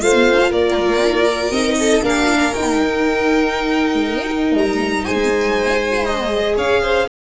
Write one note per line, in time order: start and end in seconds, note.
0.00 0.51 A3
0.00 1.51 F4
0.00 0.50 C5
0.00 0.52 F5
0.50 1.51 A#3
0.50 1.76 A#4
0.50 1.51 D5
1.51 2.01 C4
1.51 2.02 D#4
1.51 2.02 D#5
1.79 2.04 A4
2.01 2.52 A#3
2.01 2.52 D4
2.01 5.03 A#4
2.01 2.54 F5
2.52 6.05 D#4
2.52 4.55 D#4
2.52 4.55 G5
4.55 5.05 G3
4.55 5.05 A#5
5.03 6.57 G#3
5.03 6.55 C5
5.03 6.05 G#5
6.05 7.07 G#4
6.05 6.55 D#5
6.56 7.07 C#4
6.56 6.81 C#5
6.56 7.08 F5
6.82 7.07 C5